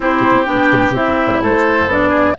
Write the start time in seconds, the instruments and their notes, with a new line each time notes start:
0.00 bassoon C4, clarinet E4, oboe G4, flute C5
0.45 bassoon B3, clarinet D4, flute G5
0.93 bassoon C4, clarinet E4, flute E5
1.41 bassoon A3, oboe A4, flute C5
1.86 bassoon B3, clarinet D4, flute D5
2.09 oboe G#4